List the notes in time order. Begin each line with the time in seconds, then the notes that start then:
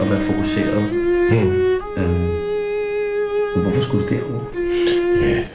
0.00 D#4
0.90 F4
1.38 F#4
1.80 G#4
4.53 F4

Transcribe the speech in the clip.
og være fokuseret. Mm. Øhm, og hvorfor skulle du derovre? Ja,